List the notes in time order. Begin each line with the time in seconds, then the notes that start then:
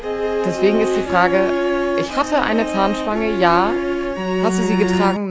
0.00 C4 G#4 D#5 G#5
0.54 F#4
1.05 C#4 F4 C#5
2.07 C4 D#4 D#5
3.11 C#4 F4 C#5
4.15 F#3 F#4 A#5
4.70 F4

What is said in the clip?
Deswegen ist die Frage, ich hatte eine Zahnspange, ja. Hast du sie getragen?